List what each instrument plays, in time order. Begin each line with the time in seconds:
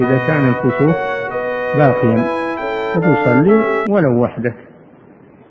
0.00 tuba B2, trombone F#4, horn B4, trumpet D#5
0.44 tuba B3
0.68 trumpet E5
0.85 tuba A#3, horn C#5, trumpet F#5
1.28 tuba B3, horn B4, trumpet D#5
2.15 trombone E4, tuba E4, trumpet G#5
2.56 tuba C#4, horn A4, trumpet G5
3.01 trombone D4, tuba D4, trumpet F5
3.45 tuba A3, trombone C#4, trumpet E5
3.63 horn G4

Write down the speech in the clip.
إذا كان الكسوف باقيا فتصلي ولو وحدك.